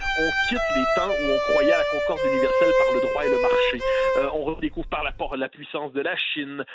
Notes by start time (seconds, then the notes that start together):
0.00 G5
0.55 E5
1.08 D5
2.15 C5
3.21 B4
3.79 C5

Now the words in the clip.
On quitte les temps où on croyait à la concorde universelle par le droit et le marché. Euh, on redécouvre par la, la, puissance de la Chine.